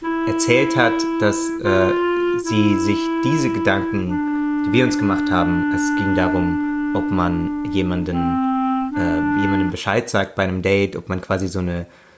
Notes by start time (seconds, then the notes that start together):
0.02 E4
1.62 F4
2.42 E4
4.06 D4
8.10 C4
8.90 D4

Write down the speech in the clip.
erzählt hat, dass äh, sie sich diese Gedanken, die wir uns gemacht haben, es ging darum, ob man jemanden, äh, jemandem Bescheid sagt bei einem Date, ob man quasi so eine